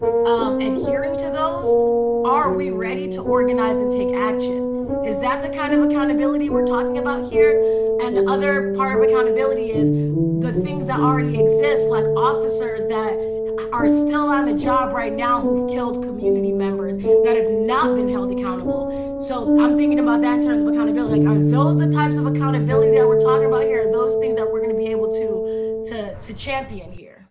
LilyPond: \new Staff \with { instrumentName = "tuba" } { \time 4/4 \tempo 4 = 74 ais8 c'8 cis'4 ais4 fis4 | b2 cis'4 d'4 | b4 a4 g4 a4 | d8 e8 fis8 d8 a2~ |
a4 d'4 cis'4 b4 | g4 a4 b4 cis'4 | d'2 d2 | a1 | }